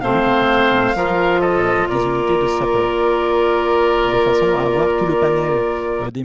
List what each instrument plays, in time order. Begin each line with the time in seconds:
0.00 bassoon A3, clarinet C4, oboe C5, flute F5
0.94 bassoon F3, clarinet F4, oboe A#4
1.40 oboe A4, flute D#5
1.88 bassoon A#3, oboe A#4, flute D5